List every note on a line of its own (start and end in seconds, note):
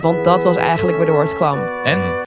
0.00 0.76 E3
0.00 0.78 B3
0.00 0.74 G#4
0.00 1.50 E5
0.74 1.51 A3
0.74 1.53 C#4
0.74 1.49 A4
1.51 2.25 B3
1.51 2.25 F#4
1.51 2.25 B4
1.51 2.25 D5